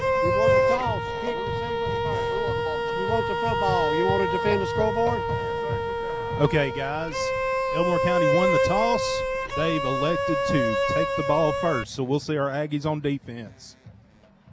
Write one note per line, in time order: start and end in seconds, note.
0.00 0.79 C5
0.81 7.11 A#4
7.11 9.48 C5
9.50 11.84 C#5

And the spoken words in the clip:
You won the toss, kick, receiver, the first. We want the ball. You want the football. You want to defend the scoreboard? Yes, sir. Keep that. Okay, guys. Elmore County won the toss. They've elected to take the ball first, so we'll see our Aggies on defense.